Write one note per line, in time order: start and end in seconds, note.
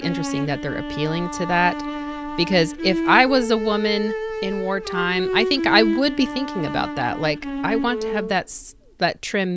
0.00 0.46 C#4
0.47 2.78 D4
2.78 3.24 E4
3.24 4.84 A4
4.84 5.07 G4
5.08 5.54 F#4
5.56 6.02 E4
6.02 7.40 D4
7.42 7.87 C#4
7.87 8.33 A3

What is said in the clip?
interesting that they're appealing to that because if I was a woman in wartime, I think I would be thinking about that. Like, I want to have that that trim